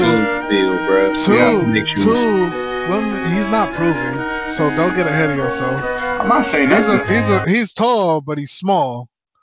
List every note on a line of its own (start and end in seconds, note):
0.00 0.43 A#3
0.00 0.41 D4
0.00 2.07 A#4
0.00 0.41 F5
0.41 2.07 D#4
0.41 1.23 D#4
0.41 1.86 G5
1.23 2.06 D#3
1.87 2.49 A#5
2.07 2.50 D#4
2.07 2.92 F#4
2.07 3.31 D#5
2.50 2.90 B3
2.50 4.15 G#5
2.90 3.31 C4
2.90 3.11 G#4
3.11 3.32 F#4
3.31 3.74 C#4
3.31 3.72 E4
3.31 3.72 C#5
3.72 4.15 D4
3.72 4.13 F4
3.72 3.93 B4
3.93 4.55 A#4
4.15 4.56 D#4
4.15 4.95 D#4
4.15 4.98 F#5
4.56 4.95 C4
4.56 5.39 G#4
4.95 5.78 C#4
4.95 5.37 C#4
4.95 5.36 F5
5.36 5.80 A#3
5.36 6.63 F#4
5.36 5.77 C#5
5.80 6.21 B3
5.80 6.20 B3
5.80 5.99 D#5
5.99 6.19 F5
6.20 6.62 A#3
6.20 7.04 C#4
6.20 6.64 F#5
6.64 7.04 G#3
6.64 7.27 G#4
6.64 7.05 F5
7.04 7.44 G#2
7.04 7.44 C4
7.04 7.44 D#5
7.30 7.44 F#4